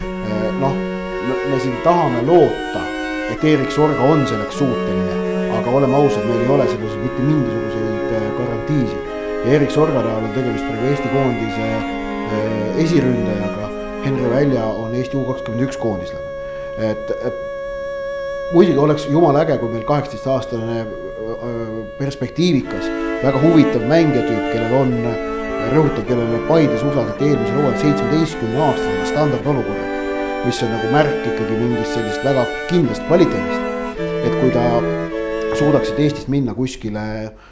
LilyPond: <<
  \new Staff \with { instrumentName = "violin" } { \time 4/4 \tempo 4 = 53 cis''2 fis''4 e''4 | dis''2 cis''2 | dis''4 f''2 dis''4~ | dis''8 cis''2.~ cis''8~ |
cis''1 | e''4 f''4 e''4 d''4 | e''4 fis''4 g''2 | fis''4 e''4 d''4 cis''4 | }
  \new Staff \with { instrumentName = "violin" } { \time 4/4 ais'2~ ais'8 c''8 cis''4~ | cis''4 c''4 gis'2~ | gis'2 ais'2 | gis'4 f'2.~ |
f'1 | a'2~ a'8 g'8 f'4 | g'4 a'4 g'4 a'4~ | a'4 b'4 a'8 gis'8 a'4 | }
  \new Staff \with { instrumentName = "viola" } { \time 4/4 fis'2. gis'4 | a'4 gis'8 fis'8 f'2 | dis'4 cis'2. | c'4 gis2.~ |
gis1 | e'8 cis'8 d'4 cis'4 a4 | ais4 c'4 d'4 a4 | d'4 b4 e'2 | }
  \new Staff \with { instrumentName = "cello" } { \time 4/4 fis4 fis'8 e'8 dis'4 cis'4 | fis4 gis4 cis2 | c'4 cis'8 c'8 ais8 gis8 fis4 | gis4 cis2.~ |
cis1 | cis'8 a8 d'4 a4 d4 | g4 a4 b4 cis'4 | d'4 gis4 e4 a4 | }
>>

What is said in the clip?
Äh, noh, me siin tahame loota, et Erik Sorga on selleks suuteline, aga oleme ausad, meil ei ole selles osas mitte mingisuguseid äh, garantiisid. ja Erik Sorga näol on tegemist praegu Eesti koondise esiründajaga Henri Välja on Eesti U kakskümmend üks koondislane, et, muidugi oleks jumala äge, kui meil kaheksateistaastane perspektiivikas, väga huvitav mängijatüüp, kellel on, rõhutan, kellele Paides usaldati eelmisel hooajal seitsmeteistkümne aastasena standardolukorrad. mis on nagu märk ikkagi mingist sellisest väga kindlast kvaliteedist. et kui ta suudaksid Eestist minna kuskile